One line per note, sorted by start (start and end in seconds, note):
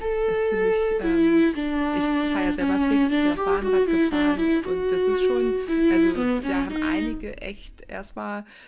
0.00 1.02 A4
1.02 1.54 E4
1.54 2.57 D4
2.59 3.10 C#4
3.10 3.35 D4
3.36 3.62 G4
3.62 3.87 F#4
3.87 4.11 E4
4.11 4.37 D4
4.37 4.63 E4
4.63 5.66 F#4
5.68 6.15 E4
6.15 6.40 B3
6.43 6.68 C#4
6.69 7.20 D#4